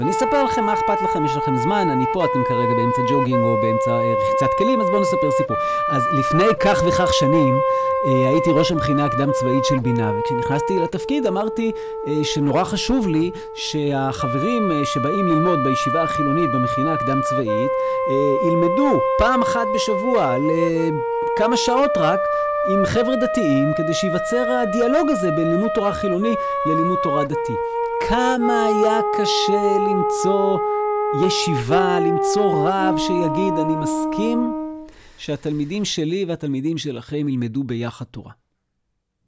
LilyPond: \new Staff \with { instrumentName = "saxophone" } { \time 4/4 \tempo 4 = 55 a'2 b'4 c''4~ | c''4 d''4 c''2 | d''8 c''8 ais'4 a'2~ | a'4 d''2. |
c''2. ais'4 | d''4 dis''2. | cis''4 ais'4 gis'2~ | gis'4 g'4 dis'2 | }